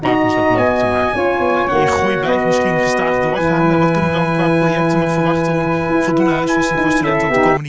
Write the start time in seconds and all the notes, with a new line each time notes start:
0.00 D#4 F#4 D#5 A#5
0.56 B3 G#5
1.12 C#4 F4 C#5
1.39 B3
1.68 A#3 F#4 F#5
2.26 B3 B4 D#5
3.35 E3 E4 G#5
5.89 E4
6.18 F#5
6.47 G#5
6.76 D#4
7.01 C#4 A4 E5
7.29 B3 D#4 G4